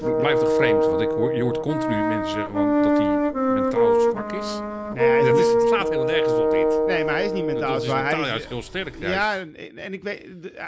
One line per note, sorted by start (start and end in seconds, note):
0.00 1.64 D#3
1.66 2.48 D#4
2.53 3.33 D4
3.33 3.73 C4
3.73 4.13 A#3
4.13 4.95 G#3
4.97 5.78 A#3
5.78 8.25 D#3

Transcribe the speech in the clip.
Blijft toch vreemd, want ik hoor, je hoort continu mensen zeggen van dat hij mentaal zwak is. Nee, hij is Dat is, het slaat helemaal nergens op dit. nee, maar hij is niet mentaal dat is zwaar. mentaal Hij is- juist heel sterk. Juist. Ja, en, en ik weet,